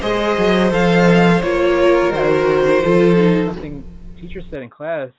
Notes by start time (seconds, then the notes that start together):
0.00 G#3 G#4 C5 D#5
0.37 F#3
0.70 F3 A4 F5
1.42 A#3 F4 C#5
1.82 A#4
2.11 D#3 F#4 C5
2.83 F3 F4 A4
3.16 D#4